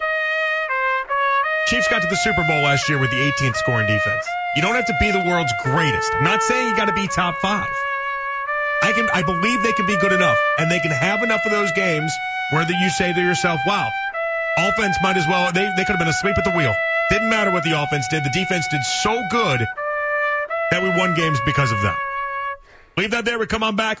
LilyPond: \new Staff \with { instrumentName = "trumpet" } { \time 4/4 \tempo 4 = 85 dis''4 c''8 cis''8 dis''4 f''4 | cis''4 dis''4 f''2 | a'2 cis''2 | d''4 cis''4 d''4 e''4~ |
e''4 fis''4 g''2 | e''4 g''4 fis''4 e''4~ | e''4 fis''2. | d''4 e''4 cis''2 | }